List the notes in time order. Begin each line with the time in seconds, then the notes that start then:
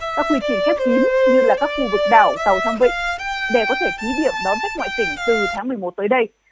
0.00 E5
0.41 D5
0.77 C5
1.57 D5
2.36 E5
2.81 F5
3.18 G5
3.98 A5
4.79 G5
5.16 F5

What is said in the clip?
các quy trình khép kín như là các khu vực đảo, tàu thăm vịnh để có thể thí điểm đón khách ngoại tỉnh từ tháng 11 tới đây.